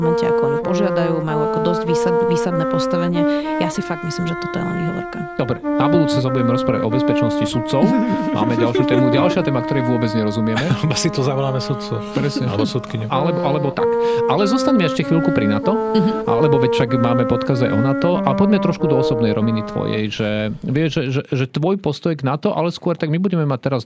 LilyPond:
\new Staff \with { instrumentName = "bassoon" } { \time 4/4 \tempo 4 = 96 ais4 f4 a4 ais4 | c'4 d'8 dis'8 f'2~ | f'4 d'4 c'4 d'4 | dis'2 d'4 dis'4~ |
dis'4 gis2.~ | gis4 f4 ais4 c'4 | cis'4 a4 ais4 c'4 | cis'4 g4 dis4 gis4 | }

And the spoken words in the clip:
momente, ako oni požiadajú, majú ako dosť výsad, výsadné postavenie. Ja si fakt myslím, že toto je len výhovorka. Dobre, na budúce sa budeme rozprávať o bezpečnosti sudcov. Máme ďalšiu tému. Ďalšia téma, ktorej vôbec nerozumieme. Ba si to zavoláme sudcu. Presne. Alebo sudkyňu. Alebo, alebo tak. Ale zostaňme ešte chvíľku pri NATO, uh-huh. alebo veď však máme podkaz aj o NATO a poďme trošku do osobnej rominy tvojej, že vieš, že, že, že tvoj postoj k NATO, ale skôr tak my budeme mať teraz